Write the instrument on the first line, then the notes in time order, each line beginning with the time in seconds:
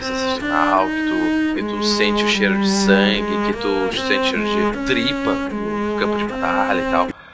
cello
0.00 C4
0.40 D4
0.77 D#4
1.58 G#3
2.34 G3
3.15 G#3
3.53 A#3
3.96 C4
4.34 G#3
4.74 C#4
5.50 G#3
6.29 C4